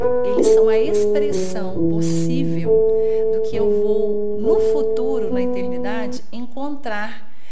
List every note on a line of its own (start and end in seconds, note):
0.00 0.41 B3
0.43 0.85 A3
0.85 1.30 G#3
1.30 1.74 F#3
1.75 2.64 E3
2.64 3.53 A3
3.53 4.41 G#3
4.43 5.29 A3
5.29 6.17 B3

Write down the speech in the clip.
eles são a expressão possível do que eu vou, no futuro, na eternidade, encontrar